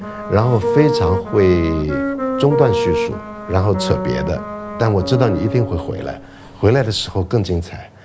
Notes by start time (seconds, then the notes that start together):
0.00 G#3
0.60 A#3
1.23 G#3
1.86 C#4
2.16 C4
2.48 A#3
3.09 G#3
3.72 F#3
4.34 G#3
4.96 C#3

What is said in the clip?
然后非常会中断叙述，然后扯别的。但我知道你一定会回来，回来的时候更精彩。